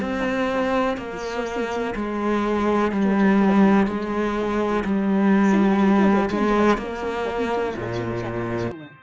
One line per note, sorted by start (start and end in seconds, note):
0.00 0.97 C4
0.97 1.94 A#3
1.95 2.92 G#3
2.92 3.87 G3
3.87 4.83 G#3
4.84 6.29 G3
6.30 6.77 G#3
6.77 7.74 A#3
7.76 8.71 A#2